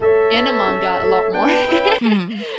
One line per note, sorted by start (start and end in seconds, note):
0.00 0.33 A3
0.00 1.32 A4
0.00 1.35 C#5
0.00 1.33 E5
0.33 0.67 B3
0.67 1.00 C#4
1.01 1.33 A3
1.32 1.67 B3
1.32 1.65 D4
1.32 1.98 B4
1.32 1.98 G5
1.67 1.98 C#4
1.67 1.98 E4